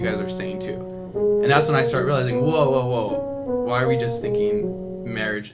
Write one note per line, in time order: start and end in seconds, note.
0.00 1.13 F#3
1.14 1.52 G#3
1.55 1.93 A#3
1.93 2.29 F#3
2.29 3.06 B3
3.08 3.46 C#4
3.46 3.83 B3
3.83 4.22 A#3
4.22 4.60 G#3
4.60 5.35 F#3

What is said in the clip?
guys are saying too. And that's when I start realizing, whoa, whoa, whoa, why are we just thinking marriage